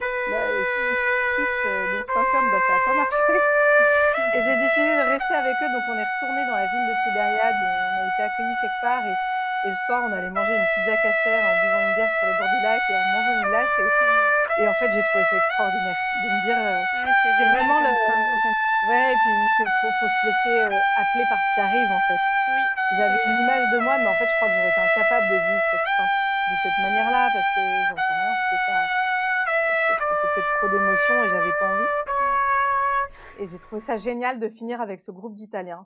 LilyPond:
\new Staff \with { instrumentName = "trumpet" } { \time 4/4 \tempo 4 = 58 b'2 c''4 d''4 | e''4 fis''2.~ | fis''2 e''2 | fis''4 d''4 e''4 fis''4~ |
fis''8 g''8 a''2 fis''4 | g''2 fis''4 e''4~ | e''4 g''2 fis''4~ | fis''8 e''8 d''2 cis''4 | }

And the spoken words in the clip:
Là, et mmh. six, six euh, donc cinq hommes, bah, ça n'a pas marché. et j'ai décidé de rester avec eux, donc on est retourné dans la ville de Tibériade où on a été accueillis quelque part et, et le soir on allait manger une pizza cachère en buvant une bière sur les bords du lac et en mangeant une glace et, et en fait j'ai trouvé ça extraordinaire de me dire euh, ouais, c'est vraiment le en fait. ouais et puis faut faut se laisser euh, appeler par ce qui arrive en fait oui j'avais une image de moi, mais en fait, je crois que j'aurais été incapable de vivre cette fin de cette manière-là parce que j'en sais rien, c'était pas, c'était peut-être trop d'émotions et j'avais pas envie. Ouais. Et j'ai trouvé ça génial de finir avec ce groupe d'Italiens.